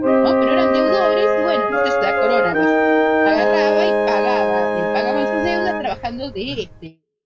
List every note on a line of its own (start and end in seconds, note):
0.00 0.85 C4
0.00 0.86 G4
0.00 1.67 C5
0.00 1.71 D#5
0.85 1.68 G#3
0.85 2.53 G#4
1.68 2.51 C#4
1.68 2.14 C#5
1.68 2.54 F5
2.14 2.52 C5
2.51 3.34 D#4
2.51 5.87 D#4
2.51 3.36 A#4
2.51 3.36 G5
3.35 5.85 G#3
3.35 5.86 C5
3.35 5.86 G#5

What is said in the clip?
¿no? Pero eran deudores y bueno, entonces la corona los agarraba y pagaba, eh, pagaban sus deudas trabajando de este,